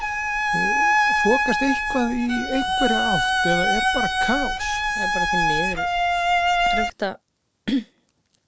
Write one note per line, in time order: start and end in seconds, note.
0.00 2.28 G#5
2.28 4.59 F#5
4.59 5.74 G#5
5.76 6.90 F5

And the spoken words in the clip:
Eh, þokast eitthvað í einhverja átt eða er bara kás það er bara því miður erfitt að